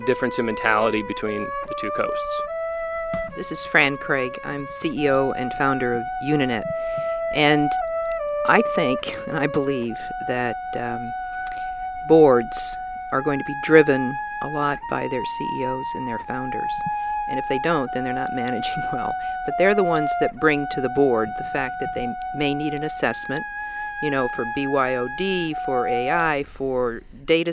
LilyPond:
\new Staff \with { instrumentName = "flute" } { \time 4/4 \tempo 4 = 73 b'4. cis''8 d''4 e''4 | cis''2 fis''2 | e''4 fis''8 e''8 d''4 cis''4 | fis''1 |
gis''2 ais''4.~ ais''16 gis''16~ | gis''4.~ gis''16 fis''2 f''16~ | f''8. fis''2.~ fis''16 | gis''2. fis''4 | }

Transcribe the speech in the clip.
difference in mentality between the two coasts. This is Fran Craig. I'm CEO and founder of Uninet. And I think and I believe that um, boards are going to be driven a lot by their CEOs and their founders. And if they don't, then they're not managing well. But they're the ones that bring to the board the fact that they may need an assessment, you know, for BYOD, for AI, for data